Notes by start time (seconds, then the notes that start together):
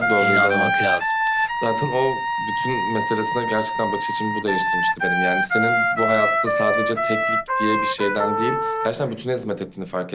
0.00 F5
0.50 G5
1.00 A5
1.48 A#5
4.46 A5
4.99 G5
5.49 F5
5.96 E5
6.45 D5
6.95 E5
7.47 C5
7.98 B4
8.18 A4